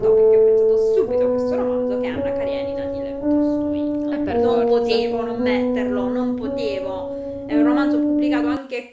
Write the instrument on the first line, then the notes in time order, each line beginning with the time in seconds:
tuba
0.00 A3
1.06 B3
2.15 C#4
3.21 D4
4.31 A#3
5.38 B3
6.43 C#4
7.49 D4